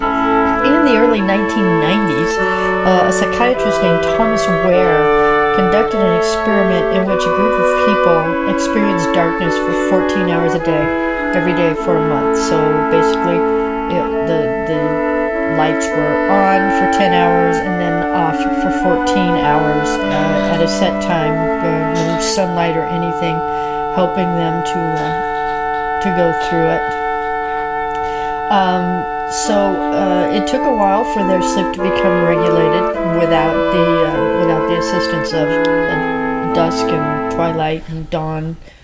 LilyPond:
<<
  \new Staff \with { instrumentName = "flute" } { \time 4/4 \tempo 4 = 51 a'8 b'8 cis''4 d''4 e''4 | fis''4 e''4 d''4 cis''4 | b'2 a'2 | e''2 g''4 fis''4~ |
fis''4 e''2 fis''4~ | fis''1~ | fis''2 a''4 d''4 | e''8 d''8 c''4 b'8 a'4. | }
  \new Staff \with { instrumentName = "oboe" } { \time 4/4 e'4 a'2 b'8 cis''8 | d''4 cis''4 b'4. a'8~ | a'8 gis'16 fis'16 gis'4 e'2 | a'1 |
b'2 a'2~ | a'1~ | a'2. gis'8 a'8 | b'4. a'8 gis'4 e'4 | }
  \new Staff \with { instrumentName = "clarinet" } { \time 4/4 cis'8 d'8 e'4 fis'4 g'4 | a'4. g'8 fis'4 e'4 | fis'4 e'8 d'8 cis'2~ | cis'8 d'8 e'8 d'8 e'8 cis'8 d'4~ |
d'2 cis'4 d'4~ | d'1~ | d'2~ d'8 e'8 f'4 | e'2 d'8 c'4. | }
  \new Staff \with { instrumentName = "bassoon" } { \time 4/4 a,4 a4 fis4 e4 | d4 a4 b4 cis'4 | d'4 e'4 a2~ | a8 b8 cis'8 b8 cis'8 a8 d'8 cis'8 |
b8 a8 g4 a4 d4~ | d1~ | d4 d'4. c'8 b8 a8 | gis8 e8 a4 e4 a,4 | }
>>